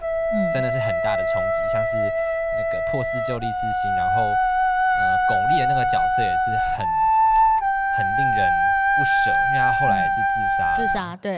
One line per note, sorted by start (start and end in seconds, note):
0.00 3.38 E5
3.38 6.76 F#5
6.77 7.60 A5
7.60 10.98 G5